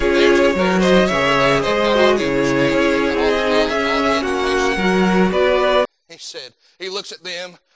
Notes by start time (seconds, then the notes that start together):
0.00 C#4 F4 G#4 C#5
0.54 F#3 F#4 A#4
0.79 C5 D#5
1.06 C#3 C#5 E5
1.12 G#4
1.61 G#3 C5 D#5
1.95 F#4
2.16 C#3 E4 G#4 C#5
2.72 C#4
3.13 C4
3.27 D#5
3.42 D#4
3.68 C#4 E5
4.21 A#3 F#4 F#5
4.76 F#3 F#4 A#4
5.31 B3 B4 D5